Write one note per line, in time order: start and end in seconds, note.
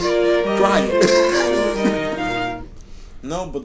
0.00 0.43 A#3
0.00 0.43 F4
0.00 0.90 A#4
0.00 0.46 D5
0.43 0.87 G3
0.43 0.87 G4
0.43 0.89 D#5
0.87 1.31 A3
0.87 1.76 F4
0.87 1.31 C5
0.87 1.33 C5
1.31 1.54 A#3
1.31 2.63 A#4
1.31 1.75 D5
1.54 1.75 G#3
1.75 1.96 G3
1.75 2.63 D#4
1.75 2.17 D#5
1.97 2.16 D#3
2.16 2.59 A#2
2.16 2.60 F5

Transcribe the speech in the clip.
try it. No, but